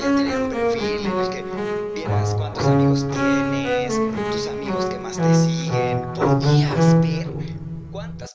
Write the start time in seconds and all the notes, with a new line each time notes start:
0.00 C#4
0.28 C4
0.52 A#3
0.79 G#3
1.04 F#3
1.56 G#3
2.06 G#2
2.61 C#3
3.15 C#4
3.64 B3
3.88 A3
4.15 G#3
4.66 F#3
5.18 E3
5.69 B2
6.24 C#3
6.44 D3
6.75 E3